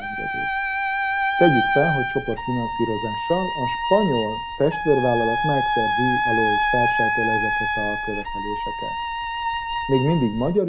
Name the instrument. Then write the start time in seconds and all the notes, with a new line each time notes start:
violin
0.00 G5
2.36 A#5
4.71 G#5
8.24 A#5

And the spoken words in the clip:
engedély. Tegyük fel, hogy csoportfinanszírozással a spanyol testvérvállalat megszerzi a ló és társától ezeket a követeléseket. Még mindig magyar